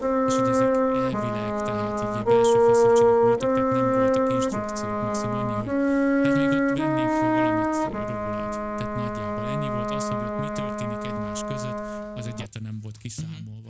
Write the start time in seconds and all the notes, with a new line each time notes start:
0.00 C4
1.12 G#3
2.24 A#3
3.39 C4
4.51 G#3
5.64 C#4
6.77 D#4
7.92 G#3